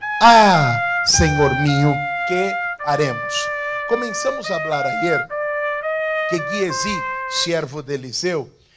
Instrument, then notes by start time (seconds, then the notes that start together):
trumpet
0.00 G#5
0.53 F5
1.12 G5
1.67 F5
2.79 D5
4.43 D#5
4.71 F5
5.30 D5
5.82 D#5
6.37 D5
6.69 C5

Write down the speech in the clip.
ah, Senhor mío, ¿qué haremos? Comenzamos a hablar ayer que Giesi, siervo de Eliseu,